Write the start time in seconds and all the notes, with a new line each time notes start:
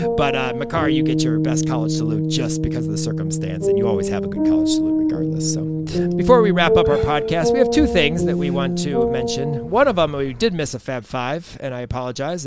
0.00 A#3
0.76 D#3
3.60 G3
4.35 D#4
5.11 D#3
5.93 F3
6.65 A3
7.40 A#3
8.17 F3
8.92 A#3